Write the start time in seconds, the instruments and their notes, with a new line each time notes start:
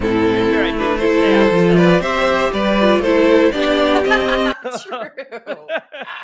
0.00 cello A2, viola C4, violin E4 A4
0.50 cello A3
0.77 viola D4, violin B4
0.97 viola E4, violin A4 C5
1.24 cello G3
1.51 cello F3, viola F4
1.76 violin B4 D5
2.00 cello C4, viola G4, violin C5 E5
2.53 cello G3, violin B4 D5
2.81 viola F4
2.99 cello A3, viola E4, violin A4 C5
3.52 cello B3, viola D4, violin G4 D5
4.02 viola C4, cello C4, violin D#5